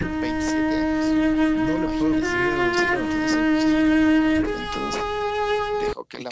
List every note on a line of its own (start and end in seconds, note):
0.02 2.22 D#4
2.22 2.95 F4
2.95 4.43 D#4
4.44 5.93 G#4